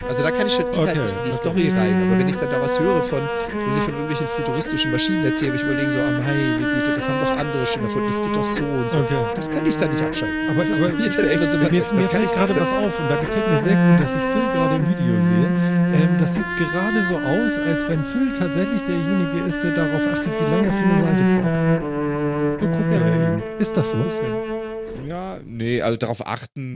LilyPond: \new Staff \with { instrumentName = "cello" } { \time 4/4 \tempo 4 = 77 b4 ais4 fis4 b4 | ais8 gis8 ais4 dis'4 d'4 | dis'8 d'8 c'8 ais8 gis4 ais4 | dis4 dis'4 d'4 ais4 |
c'8 ais8 a8 f8 c'4 f4~ | f4 f'4 d'4 cis'4~ | cis'4 d'4 a8 g8 fis8 e8 | d4 e4 a2 | }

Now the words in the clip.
Also da kann ich schon inhaltlich Okay, in die okay. Story rein. Aber wenn ich dann da was höre von, wo sie von irgendwelchen futuristischen Maschinen erzählen, wo ich überlege so, ah meine Güte, das haben doch andere schon erfunden, das geht doch so und so. Okay. Das kann ich dann nicht abschalten. Aber- das ist aber mir ist dann ja immer echt- so das Mir, Das mir kann fällt gerade das- was auf und da gefällt mir sehr gut, dass ich Phil gerade im Video sehe. Ähm, das sieht gerade so aus, als wenn Phil tatsächlich derjenige ist, der darauf achtet, wie lange er für eine Seite braucht. So guckt Ja. er eben. Ist das So ein so? bisschen. Ja, nee, also darauf achten.